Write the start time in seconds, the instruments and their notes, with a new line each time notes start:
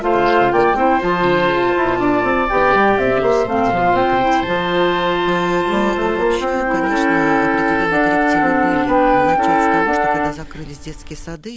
0.00 bassoon A3, clarinet F4, oboe C5, flute F5
0.52 bassoon A#3, oboe D5, flute G5
0.74 bassoon C4, clarinet E4, oboe C5
1.00 bassoon F3, clarinet F4, flute A5
1.51 bassoon F4
1.76 bassoon E4
1.99 bassoon D4, oboe D5
2.23 bassoon C4
2.49 bassoon B3, clarinet G4, flute G5
2.74 bassoon G3
2.97 bassoon C4, flute E5
3.22 bassoon A#3, oboe C5
3.46 bassoon A3, clarinet C4, flute F5
3.71 bassoon F3, clarinet F4
3.93 bassoon C4, flute G5
4.21 clarinet E4
4.42 bassoon F3, clarinet F4, flute A5
5.70 bassoon G3
5.95 bassoon A3
6.18 bassoon A#3
6.39 bassoon C4, flute G5
6.65 clarinet E4
6.82 oboe A#4
6.89 bassoon C#4, oboe A4
7.89 bassoon D4, clarinet D4, flute F#5
8.40 bassoon C4
8.87 bassoon B3, oboe B4, flute G5
9.36 bassoon C#4, clarinet E4, oboe A4
9.83 bassoon D4, clarinet D4, flute F#5